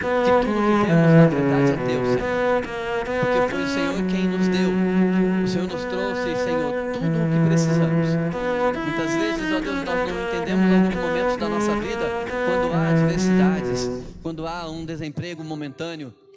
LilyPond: \new Staff \with { instrumentName = "cello" } { \time 4/4 \tempo 4 = 137 b4 gis4 e4 cis4 | b,4 b4 ais4 b4 | cis'4 fis2.~ | fis4 b2. |
e2. b4 | e'4. dis'8 cis'8 b8 ais4 | fis4 b4 gis4 ais4 | b4 e4 fis4 b,4 | }